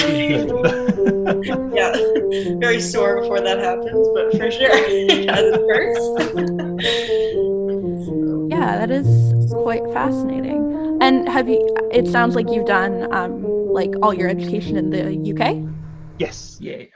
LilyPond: \new Staff \with { instrumentName = "tuba" } { \time 4/4 \tempo 4 = 123 d'4 b4 g4 c'8 ais8 | a8 g8 f4 ais2 | a4 ais8 a8 g4 a4 | ais4 f4 ais8 a8 g4 |
f8 dis4 f4 ais,4 ais8~ | ais8 c'4 d'8 dis'8 f'4 a8~ | a8 f4 ais2 gis8 | g4 f4 dis2 | }